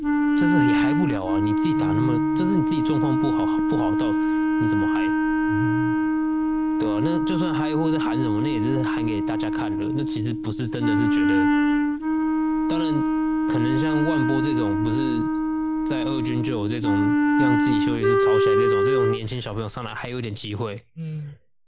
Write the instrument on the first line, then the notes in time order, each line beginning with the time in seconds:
clarinet
0.00 D4
1.21 D#4
10.79 D4
11.98 D#4
16.81 D4
17.99 G4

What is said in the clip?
这是也嗨不了啊！你自己打那么，这、嗯、是你自己状况不好，不好到你怎么嗨？嗯哼，对、啊？那就算嗨或者喊什么，那也是喊给大家看的，那其实不是真的是觉得，当然可能像万波这种不是。在二军就有这种让自己休息室吵起来这种这种年轻小朋友上来还有点机会，嗯，